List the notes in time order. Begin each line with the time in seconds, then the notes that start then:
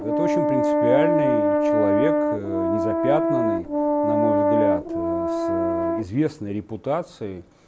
0.00 D4
2.43 E4
3.63 D4
4.85 E4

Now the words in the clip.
Это очень принципиальный человек, э, незапятнанный, на мой взгляд, э, с э, известной репутацией.